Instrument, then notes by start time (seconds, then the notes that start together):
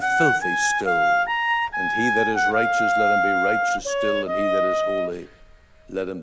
clarinet
0.00 F#5
0.40 G#5
0.84 F5
1.26 A#5
1.72 G#5
2.34 F#5
2.52 F5
3.84 C#5
4.26 D#5